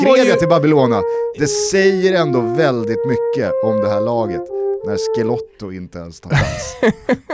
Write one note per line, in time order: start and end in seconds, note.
0.00 0.65 C5
0.65 1.34 A#4
1.37 1.71 G#4
1.73 2.04 F#4
2.04 2.73 F4
2.75 3.43 A#4
3.43 4.12 C5
4.13 4.47 F4
4.49 4.79 G4
4.79 5.48 A4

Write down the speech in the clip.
skrev var ju- jag till Babylona, det säger ändå väldigt mycket om det här laget när Skelotto inte ens tar plats.